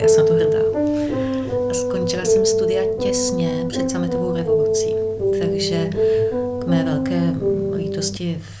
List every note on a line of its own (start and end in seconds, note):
0.00 0.73 A3
0.73 1.10 D4
1.11 1.48 C4
1.48 2.22 B3
2.23 2.97 A3
2.98 3.72 B3
3.74 4.08 C4
4.08 4.44 B3
4.44 5.19 A3
5.19 5.93 G3
5.95 6.31 A3
6.31 6.67 B3
6.67 7.40 C4
7.40 8.14 G3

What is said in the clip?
Já jsem to hrdá. A skončila jsem studia těsně před sametovou revolucí. Takže k mé velké lítosti